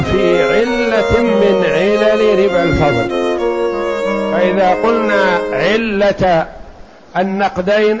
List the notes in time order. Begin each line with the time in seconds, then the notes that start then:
0.00 C4 G#4 C5 D#5
0.33 F5
0.62 A#3 A#4 C#5 F#5
0.93 G#3 F5
1.24 F#3 D#5
1.83 G#3 G#4 C5
2.16 F#4
2.47 C#4 F4 F5
2.78 A#4
3.08 C4 A4 D#5
3.37 A#3 A#4 C#5
3.72 G#3
3.98 G3 D#4
4.60 G#3 G#4 C5